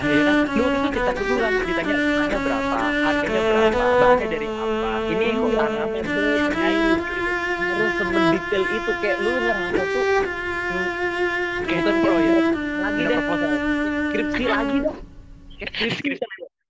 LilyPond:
\new Staff \with { instrumentName = "cello" } { \time 4/4 \tempo 4 = 129 d'4 cis'4 b8 g'8 fis'8 e'8 | d'4 cis'4 d'4 a4 | b4 a2.~ | a4 d'4 e'4 f'4~ |
f'4. e'8 f'2~ | f'4 g'4 f'2~ | f'4 e'2 d'4~ | d'2. cis'4 | }